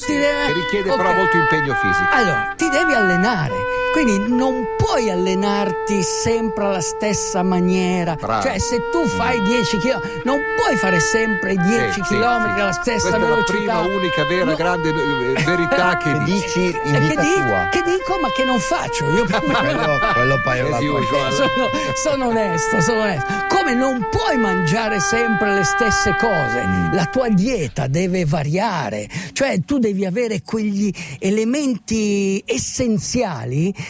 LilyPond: \new Staff \with { instrumentName = "oboe" } { \time 4/4 \tempo 4 = 70 b'4 a'4 g'4 fis'4 | b'4 a'2.~ | a'2 ais'2 | a'4. g'8 f'4 ais'4 |
c''4 ais'4 f'4 ais'8 a'8 | g'4 c''4 ais'8 c''8 d''4 | c''2 a'4 g'4 | a'4 g'2. | }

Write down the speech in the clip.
sia, deve- che richiede però Ok. molto impegno fisico. Allora, ti devi allenare, quindi non puoi allenarti sempre alla stessa maniera. Bravo. Cioè, se tu fai 10 km, non puoi fare sempre 10 Sì, sì, km sì. alla stessa Questa velocità. è la prima, unica, vera, No. grande eh, verità che Che dici. dici in Eh, che, vita di- tua. che dico, ma che non faccio. Io Quello, quello poi è cosa. sono, sono onesto, sono onesto. Come non puoi mangiare sempre le stesse cose, Mm. la tua dieta deve variare, cioè tu devi avere quegli elementi essenziali